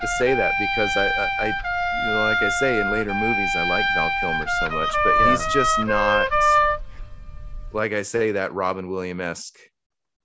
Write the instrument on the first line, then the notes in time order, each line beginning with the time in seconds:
oboe
0.00 F5
0.25 G5
1.63 F5
3.08 G5
4.45 F5
4.69 D#5
4.93 D5
5.38 D#5
5.86 C5
6.30 D5